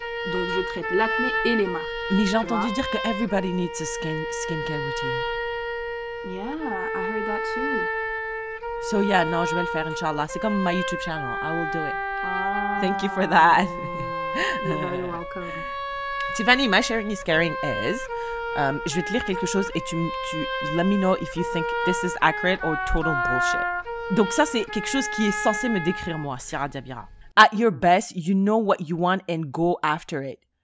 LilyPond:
\new Staff \with { instrumentName = "oboe" } { \time 4/4 \tempo 4 = 73 ais'4 a'4 ais'4 c''4 | ais'1 | a'2~ a'8 ais'4.~ | ais'8 c''4 g'2~ g'8~ |
g'8 c''2 cis''4.~ | cis''4 c''4 ais'4 gis'8 ais'8 | c''2 ais'4 gis'8 fis'8 | f'4 ais'4 gis'2 | }